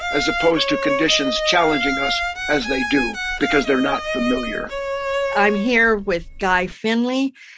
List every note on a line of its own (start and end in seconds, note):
0.00 0.52 F5
0.54 1.06 C#5
1.07 1.58 D#5
1.58 2.35 F5
2.35 2.61 F#5
2.63 3.13 G#5
3.13 3.39 F#5
3.41 3.64 F5
3.64 4.67 D#5
4.69 5.72 C#5